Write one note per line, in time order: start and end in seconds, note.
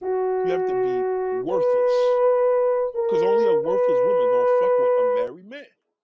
0.01 1.48 F#4
1.48 2.94 B4
2.94 3.64 A#4
3.64 5.27 B4